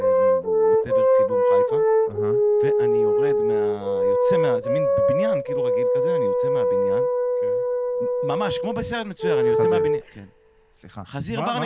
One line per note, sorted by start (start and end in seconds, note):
0.00 0.42 C5
0.44 0.85 A4
0.88 1.28 C5
1.28 1.68 B4
1.68 2.09 A4
2.13 3.80 G#4
3.80 4.62 B4
4.62 5.45 C#5
5.45 9.19 B4
9.19 10.03 A4